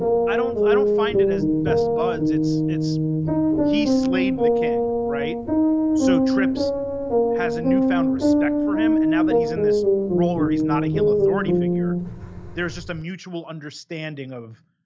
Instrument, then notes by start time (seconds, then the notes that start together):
tuba
0.00 A#3
0.54 G#3
1.13 G3
1.38 D#3
1.66 A#3
2.17 D#3
3.27 D#4
3.57 D4
3.85 C4
4.37 A#3
5.47 D#4
5.99 C4
6.56 C#4
7.10 A#3
7.63 C4
8.21 D4
8.73 D#4
9.30 A#3
9.56 G#3
9.82 G3
10.09 F3
10.37 D#3
10.94 G#3
11.18 G3
11.46 F3